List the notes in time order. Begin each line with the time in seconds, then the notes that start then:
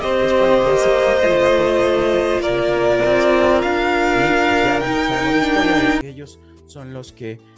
0.00 C4 G4 C5 D#5
0.61 A#3
1.22 A3 F4
2.39 A#3 A#4 D5
3.05 C4
3.61 D4 F5
4.80 D#4 G5
5.40 D4